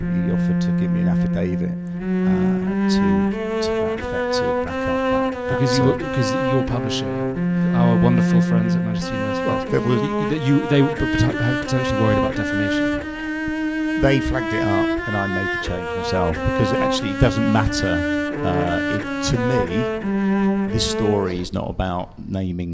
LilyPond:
\new Staff \with { instrumentName = "cello" } { \time 4/4 \tempo 4 = 90 f2. fis4 | g4 a4 b4 c'4 | b4 c'4 c4 f4~ | f4. c'4 gis4 ais8~ |
ais8 dis'8 d'8 c'4 d'4 dis'8~ | dis'4. e'4 f'4 ais8~ | ais8 c'4 cis'4 d'4 d8 | d'8 cis'8 b8 a8 g4 a4 | }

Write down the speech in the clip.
he offered to give me an affidavit uh, to to that effect to back up that. because that, you uh, because your publisher, our wonderful friends at Manchester University well, Press, there was y- that you they were potentially worried about defamation. they flagged it up and I made the change myself because it actually doesn't matter. Uh, it to me, this story is not about naming